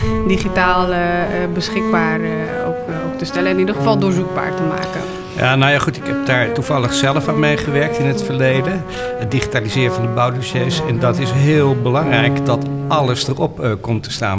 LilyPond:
\new Staff \with { instrumentName = "double bass" } { \time 4/4 \tempo 4 = 145 a4 fis2 gis4 | a2 b4 c'4 | cis'4 cis4 fis2~ | fis2~ fis8 cis'4 ais8 |
c'8 cis'4 a4 ais4.~ | ais8 fis4 b4 gis4 fis8~ | fis4. f8 dis8 f8 fis4 | gis4 cis2. | }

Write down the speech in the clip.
digitaal beschikbaar ook, ook te stellen. En in ieder geval doorzoekbaar te maken. Ja, nou ja, goed. Ik heb daar toevallig zelf aan meegewerkt in het verleden. Het digitaliseren van de bouwdossiers. En dat is heel belangrijk dat alles erop uh, komt te staan.